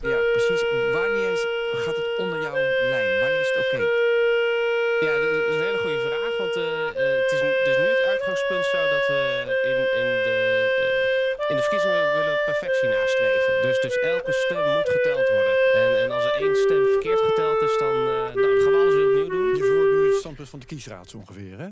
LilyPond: \new Staff \with { instrumentName = "clarinet" } { \time 4/4 \tempo 4 = 95 ais'1 | c''2 ais'2~ | ais'2. c''4~ | c''4 cis''2 c''4~ |
c''2 d''2 | c''2 b'8 c''8 d''8 b'8 | c''4. d''8 g'4 a'4~ | a'4 g'4. fis'8 g'4 | }